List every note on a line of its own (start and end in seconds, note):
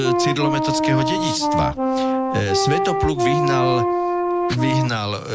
0.00 0.35 F4
0.36 1.37 D#4
1.37 1.72 D4
1.73 2.43 C4
2.45 3.12 G4
3.12 4.52 F4
4.53 4.88 D#4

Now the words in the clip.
cyrilometodského dedičstva. E, Svetopluk vyhnal vyhnal e,